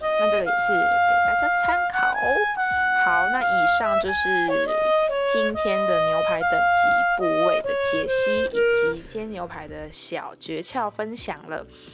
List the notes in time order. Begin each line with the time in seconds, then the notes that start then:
0.00 D#5
0.44 F5
1.92 F#5
2.14 G#5
2.56 F#5
3.39 F5
3.81 E5
4.06 G#5
4.48 C#5
4.66 D#5
5.09 C#5
5.53 D#5
6.39 F5
7.19 D#5
7.63 C#5
8.06 C5
8.52 A#4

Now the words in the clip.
那这个也是给大家参考。好，那以上就是今天的牛排等级部位的解析，以及煎牛排的小诀窍分享了。